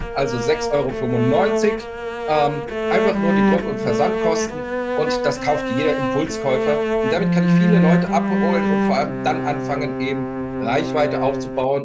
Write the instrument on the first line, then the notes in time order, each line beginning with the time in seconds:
cello
0.00 A#3
0.90 A3
1.79 A#3
2.69 A3
3.13 G3
3.60 A3
4.49 B3
5.36 C4
6.28 A3
7.16 F3
8.05 G3
8.95 C3